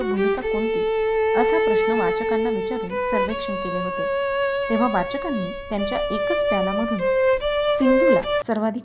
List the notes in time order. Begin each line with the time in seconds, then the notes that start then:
0.00 F#4
0.17 G4
0.42 A4
2.89 B4
3.29 C#5
5.77 D5
6.98 C5
7.40 D5
7.81 C5
8.23 D5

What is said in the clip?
भूमिका कोणती असा प्रश्न वाचकांना विचारून सर्वेक्षण केले होते. तेव्हा वाचकांनी त्यांच्या एकच प्यालामधून सिंधूला सर्वाधिक